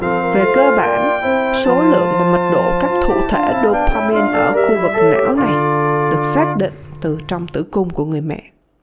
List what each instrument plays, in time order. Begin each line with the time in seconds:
0.00 tuba F3, trombone C4, horn A4, trumpet F5
0.22 horn A#4
0.38 tuba A3, trombone F4, horn C5
0.81 tuba A#3, horn D5, trumpet G5
1.21 tuba C4, trombone E4, horn C5
1.64 tuba F3, trombone F4, trumpet A5
2.88 tuba F4
3.08 tuba E4, trombone G4
3.30 tuba D4, trombone F4, horn F5
3.51 tuba C4, trombone E4
3.68 tuba B3, trombone D4, trumpet G5
3.91 tuba C#4, trombone E4, horn E5
4.12 tuba D4, trombone F4, trumpet F5
4.32 trombone A4, horn D5
4.53 tuba G3, trombone A#4, trumpet E5
4.74 trombone E4, horn C#5
4.83 horn D5
4.93 tuba A3, trombone A4, horn C#5
5.14 trombone G4
5.36 tuba D3, trombone F4, horn A4, trumpet D5